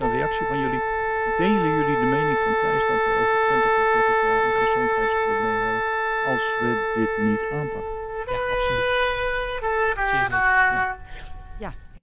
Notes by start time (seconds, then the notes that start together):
0.00 A4
8.26 B4
9.61 A4
9.96 G4
10.30 F#4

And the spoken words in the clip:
een reactie van jullie. Delen jullie de mening van Thijs dat wij over 20 of 30 jaar een gezondheidsprobleem hebben als we dit niet aanpakken? Ja, absoluut. Zeer zeker. Ja. Ja, ik